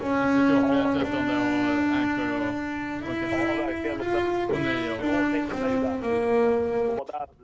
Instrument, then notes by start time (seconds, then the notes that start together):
double bass
0.00 C#4
1.03 D4
3.01 E4
4.00 F4
4.52 E4
5.00 D4
5.51 C4
6.01 A#3